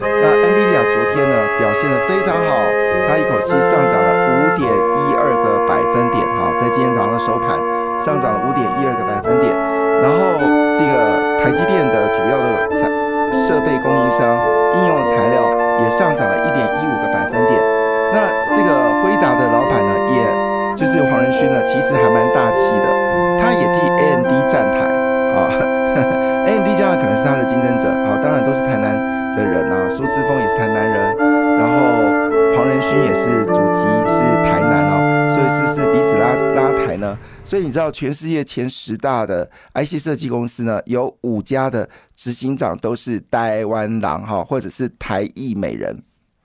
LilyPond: <<
  \new Staff \with { instrumentName = "trumpet" } { \time 4/4 \tempo 4 = 52 dis''4 e''4 dis''4 f''4 | cis''1 | e''4 fis''4 g''4 a''4~ | a''4 ais''8 a''8 g''4 a''4~ |
a''4 ais''4 g''4 a''4~ | a''4 g''2.~ | g''2 a''4 f''4 | e''4 d''8 e''8 f''4 e''4 | }
  \new Staff \with { instrumentName = "horn" } { \time 4/4 c''4 cis''4 c''2 | ais'1 | a'1 | d''2. cis''4 |
d''2 c''2~ | c''1~ | c''4. ais'8 a'2~ | a'2.~ a'8 g'8 | }
  \new Staff \with { instrumentName = "trombone" } { \time 4/4 gis'2. a'4 | f'2. fis'4 | cis'4 d'4 e'4 d'8 e'8 | f'2 e'8 d'8 e'4 |
f'2 e'4 f'4~ | f'4 e'2.~ | e'2. d'4 | cis'4 d'2 cis'4 | }
  \new Staff \with { instrumentName = "tuba" } { \time 4/4 gis4 cis'4 gis8 fis8 f4 | ais2. fis4 | a4 d'4 cis'4 d'8 c'8 | ais8 a8 ais2 a4 |
d'4 g4 c'8 ais8 a8 g8 | f4 c'2.~ | c'2 cis'4 d'4 | a8 g8 f8 e8 d4 a4 | }
>>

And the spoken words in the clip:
那 NVIDIA 昨天呢表现的非常好，它一口气上涨了五点一二个百分点，哈，在今天早上的收盘 上涨了五点一二个百分点。然后这个台积电的主要的材设备供应商应用材料也上涨了一点一五个百分点。那这个辉达的老板呢，也就是黄仁勋呢，其实还蛮大气的，他也替 AMD 站台，好，AMD 将来可能是他的竞争者，好，当然都是台南 的人啊，苏之峰也是台南人，然后黄仁勋也是祖籍是台南哦，所以是不是彼此拉拉台呢？所以你知道全世界前十大的 IC 设计公司呢，有五家的执行长都是台湾狼哈，或者是台裔美人。